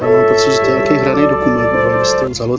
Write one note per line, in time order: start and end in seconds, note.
0.00 0.61 A3
0.00 2.27 A4
0.00 1.13 C#5
0.00 1.12 E5
0.61 1.12 G3
1.12 2.26 F#3
1.12 2.25 D5
1.12 1.72 D5
1.72 2.27 C5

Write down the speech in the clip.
Já mám pocit, že to je nějaký hraný dokument, nebo jak by se to vzalo